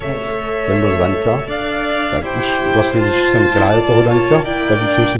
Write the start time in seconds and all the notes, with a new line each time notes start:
0.00 A3 A4 C#5 E5
1.47 D4 D5 F5
2.20 E4 G4 C5 G5
2.97 F4 A5
3.52 E4
3.67 A#3 F4 D5
4.07 C#5
4.44 E4 D5 G5
4.79 D4